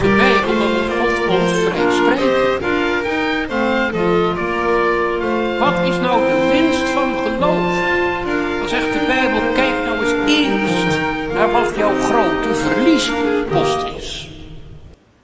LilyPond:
<<
  \new Staff \with { instrumentName = "oboe" } { \time 4/4 \tempo 4 = 138 d''4 f''4 d''4 c''4 | ais'4 dis''4 f''4 g''4 | f''4 dis''4 d''2 | f''2 g''2~ |
g''4 a''2 f''4 | g''2 f''2 | g''2 f''4 dis''4~ | dis''4 f''2 dis''4 | }
  \new Staff \with { instrumentName = "violin" } { \time 4/4 ais'4 c''4. ais'4 a'8 | f'4 c''4 ais'2 | c''4 a'4 ais'2 | c''1~ |
c''2. ais'4~ | ais'4 c''2 ais'4~ | ais'2~ ais'8 gis'8 g'4~ | g'4 c''4 ais'8 gis'8 g'4 | }
  \new Staff \with { instrumentName = "clarinet" } { \time 4/4 g'4 f'2. | d'4 g'4 f'4 dis'4 | c'4 f'2.~ | f'2 e'2~ |
e'4 f'2. | dis'2. d'4 | dis'2 f'4 dis'4~ | dis'2 d'4 ais4 | }
  \new Staff \with { instrumentName = "double bass" } { \time 4/4 g4 a4 ais4 f4 | ais4 c'4 d'4 dis'4 | a4 f4 ais2 | a4 f4 c'2~ |
c'4 f4 f'4 d'4 | dis'8 d'8 c'8 ais8 gis4 ais8 gis8 | g8 f8 dis4 ais4 c'4~ | c'8 ais8 gis4 ais4 dis4 | }
>>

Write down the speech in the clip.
de Bijbel, dan moet God ons vrij spreken. Wat is nou de winst van geloven? Dan zegt de Bijbel, kijk nou eens eerst naar wat jouw grote verliespost is.